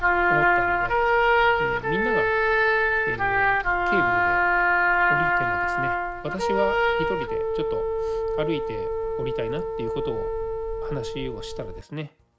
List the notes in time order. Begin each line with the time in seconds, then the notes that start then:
0.00 F4
0.88 A#4
1.83 A4
3.18 G4
3.63 F4
6.38 A#4
7.27 A4